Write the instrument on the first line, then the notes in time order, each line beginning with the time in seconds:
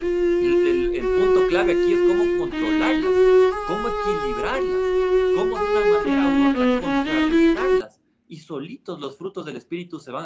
viola
0.02 F4
1.00 F#4
1.50 F4
2.52 D#4
3.02 F#4
3.51 G#4
4.55 F#4
5.55 G#4
6.05 C#4
6.54 B3
6.83 C#4
7.05 D#4
7.30 E4
7.57 F#4